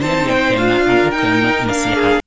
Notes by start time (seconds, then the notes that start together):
0.00 C4 D#4 C5 A5
0.28 G5
0.56 D4 F4 F5
0.87 A#4
1.11 D#4 G5
1.68 A#3 D4 F5
1.94 G#4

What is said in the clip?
yaryarkeenna aan u keenno masiixa.